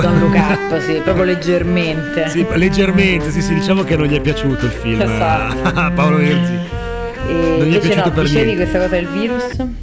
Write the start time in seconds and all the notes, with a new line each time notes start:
0.00 G3
0.48 G4
0.72 F#4
0.95 E4
1.17 D4
1.43 C#4
1.64 A3
1.93 D4
2.37 A3
2.62 G3
2.84 F3
3.10 D3
3.31 G3
3.79 C3
4.28 A3
4.50 D4
4.77 A#3
5.26 C4
5.48 C3
5.71 F3
6.67 A#3
7.16 C4
7.61 A#3
8.09 D#4
9.04 C#4
9.26 B3